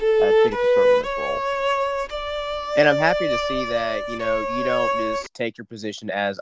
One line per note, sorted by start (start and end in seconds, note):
0.00 0.51 A4
0.51 1.03 B4
1.03 2.09 C#5
2.10 4.19 D5
4.19 5.24 C#5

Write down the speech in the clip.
uh, to get to serve in this role and I'm happy to see that you know you don't just take your position as